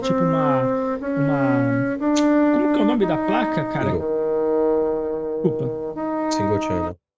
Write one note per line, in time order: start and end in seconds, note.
0.00 0.98 C4
1.00 1.98 C#4
1.99 2.97 D4
3.00 3.97 D#4
3.97 5.94 D#3
5.94 6.92 D#4